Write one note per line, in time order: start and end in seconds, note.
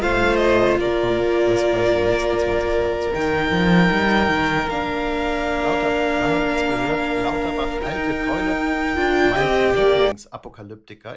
0.00 0.77 A3
0.00 3.12 F4
0.00 0.80 C5
0.00 0.36 F5
0.36 0.75 D#5
0.77 3.11 A#3
0.77 9.34 A#4
0.77 3.13 D5
3.13 3.51 D#3
3.13 4.69 D#4
3.13 4.69 G5
3.51 3.90 F3
3.91 4.28 G3
4.28 4.67 D#3
4.69 7.80 A#3
4.69 7.81 D4
4.69 7.81 F5
7.81 8.96 D#4
7.81 8.97 D#4
7.81 10.12 G5
8.96 9.36 D4
8.96 9.34 F4
9.34 9.74 C4
9.34 10.12 G4
9.34 9.73 D#5
9.74 10.12 A#3
9.74 10.12 D5